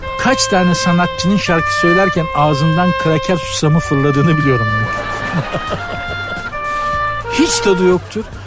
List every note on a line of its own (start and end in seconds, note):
0.02 1.45 C5
1.45 2.16 D5
2.16 3.60 C5
3.63 5.42 D5
5.42 5.77 D#5
5.77 6.49 F5
6.51 7.24 D5
7.24 7.94 A#4